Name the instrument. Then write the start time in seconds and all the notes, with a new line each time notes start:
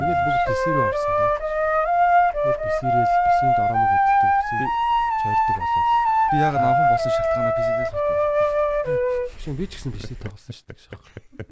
flute
0.00 F5
0.46 C5
0.92 D5
1.39 D#5
1.85 F5
2.33 D5
2.57 D#5
2.81 F5
3.73 G5
4.41 G#5
4.64 A#5
5.10 A5
5.59 A#5
6.05 A5
6.28 G5
6.53 F5
6.98 E5
7.92 D5
8.84 B4